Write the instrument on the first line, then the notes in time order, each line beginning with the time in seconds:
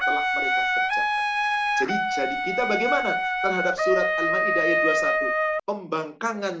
trumpet
0.00 F#5
0.89 G#5
1.88 F#5
3.77 D#5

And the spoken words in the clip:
telah mereka kerjakan. Jadi jadi kita bagaimana terhadap surat Al-Maidah ayat 21? Pembangkangan